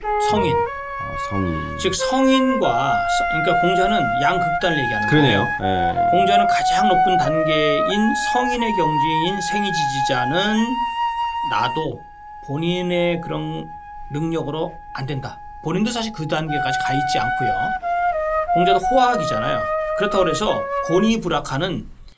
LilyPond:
\new Staff \with { instrumentName = "flute" } { \time 4/4 \tempo 4 = 91 gis'8 ais'8 cis''2 c''4 | f''2. gis''4~ | gis''8 fis''8 f''4 fis''4 dis''4 | gis''4 ais''4 gis''2 |
ais''2 gis''2~ | gis''1~ | gis''4 fis''2 f''8 dis''8 | f''8 fis''8 dis''2 cis''4 | }